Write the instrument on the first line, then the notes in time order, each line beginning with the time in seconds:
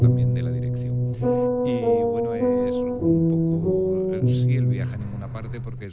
tuba
0.00 B2
1.22 B3
1.81 A#3
2.39 B3
3.01 E3
3.63 F#3
4.20 B2